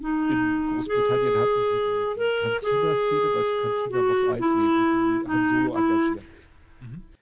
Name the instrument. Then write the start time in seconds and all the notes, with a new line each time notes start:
clarinet
0.00 D#4
0.86 G#4
2.16 A#4
2.62 G#4
3.89 F#4
4.39 E4
5.25 D#4
5.71 E4